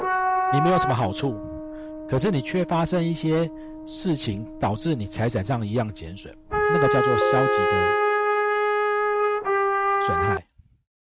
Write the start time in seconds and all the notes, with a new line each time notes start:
0.00 F#4
0.96 D#4
6.51 G#4
9.44 G4